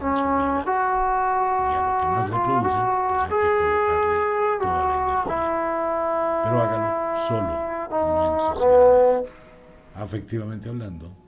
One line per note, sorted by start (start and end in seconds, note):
0.00 0.66 C#4
0.66 2.30 F#4
2.31 2.63 F4
2.63 3.29 F#4
3.30 4.60 G#4
4.60 5.26 F#4
5.27 7.90 E4
7.90 8.56 D#4
8.58 9.24 B3